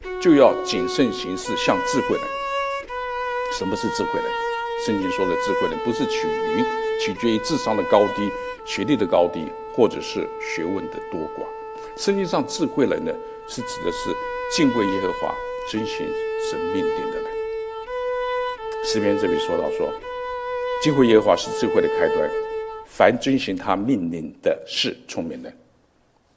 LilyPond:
\new Staff \with { instrumentName = "violin" } { \time 4/4 \tempo 4 = 84 fis'2 b'4 cis''4 | b'4 ais'2 b'4 | a'2 b'2 | a'1~ |
a'2. b'4~ | b'2 a'2~ | a'4 b'4 a'2 | b'2 a'2 | }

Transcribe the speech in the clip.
就要谨慎行事，像智慧人。什么是智慧人？圣经说的智慧人，不是取于取决于智商的高低、学历的高低，或者是学问的多寡。圣经上智慧人呢，是指的是敬畏耶和华、遵循神命令的人。诗篇这里说到说。敬畏耶和华是智慧的开端，凡遵循他命令的是聪明人。